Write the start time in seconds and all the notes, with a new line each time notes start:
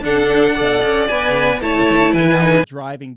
0.00 D4 A4 F#5
0.54 A4 D5
0.82 C#4
1.07 B3 B4 G#5
1.60 A3 E4 C#5 A5
2.12 E3 B4 G#5
2.38 D#4